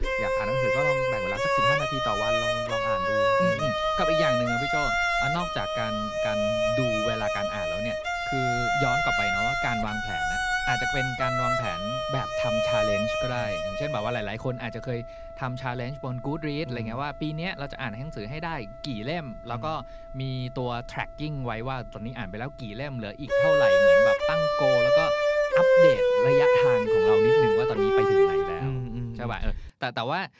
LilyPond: \new Staff \with { instrumentName = "violin" } { \time 4/4 \tempo 4 = 67 c''4. cis''8 dis''4 cis''4 | dis''4 f''4 dis''2~ | dis''4 f''2 fis''4~ | fis''8 e''8 dis''2. |
e''1~ | e''1~ | e''2 cis''4 d''4~ | d''8 c''8 b'4 a'4 g'4 | }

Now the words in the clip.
อยากอ่านหนังสือก็ลองแบ่งเวลาสัก 15 นาทีต่อวันลองลองอ่านดูอืมอืมกับอีกอย่างหนึ่งอะพี่โจ อะนอกจากการการดูเวลาการอ่านแล้วเนี่ยคือย้อนกลับไปเนาะว่าการวางแผนนะ อาจจะเป็นการวางแผน แบบทำ challenge ก็ได้ อย่างเช่นแบบว่าหลาย ๆ คนอาจจะเคย ทำ challenge บน Goodreads อะไรเงี้ยว่าปีเนี้ยเราจะอ่านหนังสือให้ได้ กี่เล่ม แล้วก็ มีตัว tracking ไว้ว่าตอนนี้อ่านไปแล้วกี่เล่มเหลืออีกเท่าไหร่เหมือนแบบตั้ง goal แล้วก็ อัปเดตระยะทางของเรานิดนึงว่าตอนนี้ไปถึงไหนแล้วอืมอืมใช่ป่ะเออแต่แต่ว่า